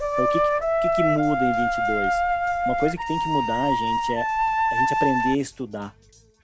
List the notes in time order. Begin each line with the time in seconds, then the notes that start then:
0.00 D5
0.60 E5
1.16 F5
2.96 A#5
4.15 A5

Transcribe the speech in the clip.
Então o que, que, que muda em 22? Uma coisa que tem que mudar, gente, é a gente aprender a estudar,